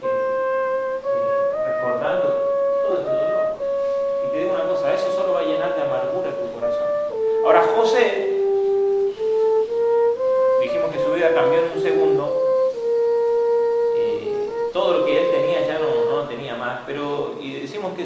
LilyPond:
\new Staff \with { instrumentName = "horn" } { \time 4/4 \tempo 4 = 118 c''2 cis''4 dis''4 | cis''2 dis''4 cis''4~ | cis''1~ | cis''4 d''4 a'2 |
g'2 a'4 ais'4 | c''4 d''8 c''8 b'4 g'4 | c''4 ais'2. | gis'8 ais'8 c''2 ais'4 | }